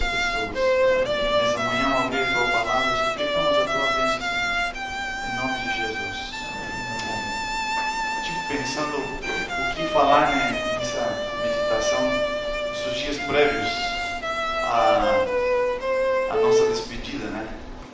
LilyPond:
\new Staff \with { instrumentName = "violin" } { \time 4/4 \tempo 4 = 114 f''4 c''4 d''4 e''4 | f''4 e''4 d''4 e''4 | f''4 g''2. | a''1~ |
a''4. g''8 f''8 dis''4 f''8 | dis''8 d''2.~ d''8~ | d''4 f''2 e''4 | d''8 c''8 b'4 c''4 a'4 | }